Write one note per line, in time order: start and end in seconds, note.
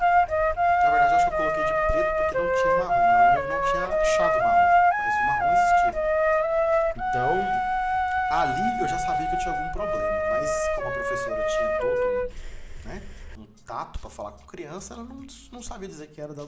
0.00 0.26 F5
0.28 0.53 D#5
0.55 1.30 F5
1.30 2.32 D#5
2.33 2.84 C5
2.87 3.35 F5
3.35 3.87 C#5
3.88 4.40 D#5
4.40 4.90 F5
4.90 5.40 G#5
5.40 5.91 F5
5.93 6.41 D#5
6.41 6.93 E5
6.97 9.76 F#5
9.76 10.78 D#5
10.78 11.28 C#5
11.28 11.79 D#5
11.79 12.30 B4